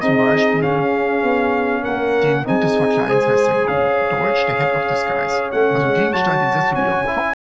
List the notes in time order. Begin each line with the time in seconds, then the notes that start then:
0.00 C4 D#4 G#4 D#5
0.61 C#4 F5
1.22 B3
1.82 A#3 A#4 F#5
2.45 C4 D#4 G#4 G#5
3.06 G#3 G#4 C5
3.67 C#4 C#5 F5
5.51 A3 C#4 F#5
5.83 G#3
6.12 F#3 F#4 A5
6.74 C#4 G#5
7.06 E4